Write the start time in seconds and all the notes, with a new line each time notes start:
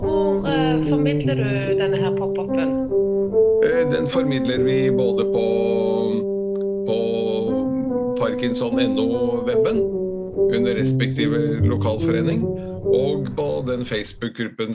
0.01 G3
0.43 D#3
0.84 D3
1.22 C3
1.66 G3
2.47 C4
2.89 G3
3.31 A3
3.71 B3
4.12 C4
4.55 G3
7.47 C4
7.88 B3
8.70 C4
9.11 B3
9.51 A3
9.74 G3
9.91 F#3
10.36 G3
10.77 C3
11.16 D3
11.58 G2
11.98 E3
12.40 F#3
12.84 G3